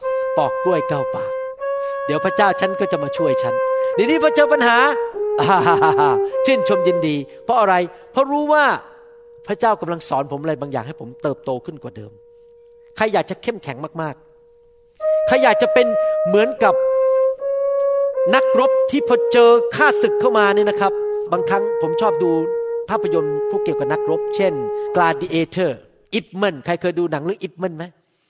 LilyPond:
\new Staff \with { instrumentName = "horn" } { \time 4/4 \tempo 4 = 76 c''2 cis''2 | c''4 ais'4. gis'8 g'4 | c''4 ais'2.~ | ais'1~ |
ais'2. dis''4~ | dis''4 c''4 cis''4 c''4 | ais'4 gis'2 ais'4~ | ais'4 gis'2. | }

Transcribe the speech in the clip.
ปอกกล้วยเก้าปากเดี๋ยวพระเจ้าฉันก็จะมาช่วยฉันเดี๋ยวนี้พอเจอปัญหาชื่นชมยินดี เพราะอะไรเพราะรู้ว่าพระเจ้ากำลังสอนผมอะไรบางอย่างให้ผมเติบโตขึ้นกว่าเดิมใครอยากจะเข้มแข็งมากๆ ใครอยากจะเป็นเหมือนกับนักรบที่พอเจอข้าศึกเข้ามาเนี่ยนะครับบางครั้งผมชอบดูภาพยนตร์พวกเกี่ยวกับนักรบ เช่น Gladiator Ip Man ใครเคยดูหนังเรื่อง Ip Man ไหม